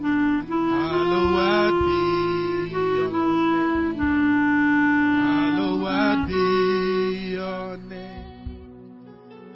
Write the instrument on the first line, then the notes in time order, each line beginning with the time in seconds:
clarinet
0.00 D4
0.48 E4
0.88 F4
2.70 F#4
3.09 E4
3.95 D4
5.86 C#4
6.29 F#4